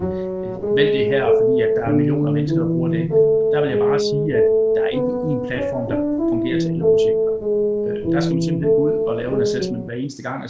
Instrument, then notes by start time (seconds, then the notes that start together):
tuba
0.00 F#3
0.61 G#3
1.23 A3
1.85 D3
2.47 E3
3.10 A3
3.68 G#3
4.32 A3
4.92 B3
5.56 C#4
5.89 D4
6.18 E4
6.49 E3
6.81 A3
7.40 G#3
8.04 E3
8.62 A3
9.30 G#3
9.58 F#3